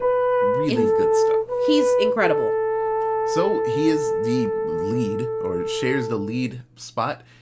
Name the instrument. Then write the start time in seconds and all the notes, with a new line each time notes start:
horn
0.00 B4
0.74 A4
1.48 B4
2.20 A4